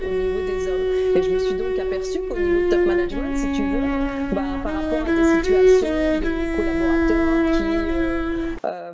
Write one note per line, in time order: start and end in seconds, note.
0.00 2.33 F#4
2.33 3.10 F4
3.10 4.65 C#4
4.65 5.04 D#4
5.06 5.43 E4
5.43 5.82 F#4
5.82 6.21 D#4
6.23 8.57 E4